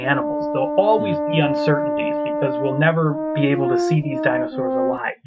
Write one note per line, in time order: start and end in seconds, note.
0.00 3.00 D4
3.01 3.48 D#4
3.48 3.98 F4
4.00 4.50 D#4
4.50 4.98 C4